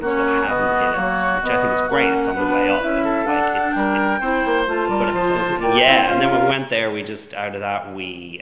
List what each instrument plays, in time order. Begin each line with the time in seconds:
0.00 bassoon A#3, clarinet C#4, oboe F#4, flute C#5
0.46 clarinet B3, bassoon B3, flute D#5
0.93 bassoon F#3, clarinet A#3, flute C#5
1.42 bassoon B3, clarinet B3, flute D#5
1.87 bassoon A#3, clarinet C#4, flute F#5
2.34 bassoon B3, clarinet D4, oboe B4
2.79 bassoon C#4, clarinet E4, flute E5
3.04 oboe A4
3.25 bassoon D4, clarinet D4, flute F#5
3.70 bassoon G3, flute G5
3.77 oboe A#4
4.20 bassoon C4, clarinet E4, oboe C5
4.45 bassoon A#3
4.66 bassoon A3, clarinet F4, flute A5
4.88 bassoon G3, oboe A#4
5.12 bassoon F3, oboe C5
5.59 bassoon A#3, oboe D5, flute G5
5.81 bassoon C4, clarinet E4, oboe C5
6.06 bassoon C#4, clarinet F4, flute F5
6.31 oboe A#4